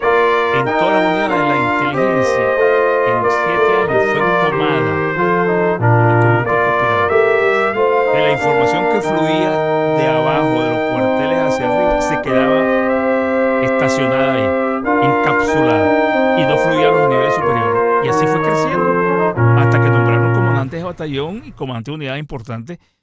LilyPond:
<<
  \new Staff \with { instrumentName = "trumpet" } { \time 4/4 \tempo 4 = 93 d''4 g''4 f''4 dis''4~ | dis''4 d''4 dis''8 d''8 c''4~ | c''4 ais'4 d''4 e''4 | f''2 g''2~ |
g''2. dis''4 | e''2. f''4 | g''2 f''8 dis''8 cis''8 c''8 | cis''4 c''4 ais'2 | }
  \new Staff \with { instrumentName = "horn" } { \time 4/4 ais'2. c''4~ | c''4 ais'2. | a'4 f'4 ais'2 | c''4 ais'2.~ |
ais'4 c''4 d''4 c''4~ | c''2. ais'4~ | ais'4 c''2 ais'4~ | ais'4 a'4 f'2 | }
  \new Staff \with { instrumentName = "trombone" } { \time 4/4 f'4 dis'4 f'4 g'4 | f'2 dis'8 f'8 g'4 | f'8 dis'8 d'4 f'4 g'4 | f'8 dis'8 d'4 dis'2~ |
dis'2 d'4 g'4~ | g'2. f'4 | dis'2 f'2 | fis'8 dis'8 c'8 cis'16 dis'16 cis'2 | }
  \new Staff \with { instrumentName = "tuba" } { \time 4/4 ais4 dis'4 d'4 c'8 ais8 | a4 ais8 a8 g8 f8 dis4 | f4 ais,4 ais4 a8 g8 | a4 ais4 dis2 |
dis'4 c'4 b4 c'4~ | c'2. d'4 | dis'8 d'8 c'8 ais8 a4 ais4 | dis4 f4 ais,2 | }
>>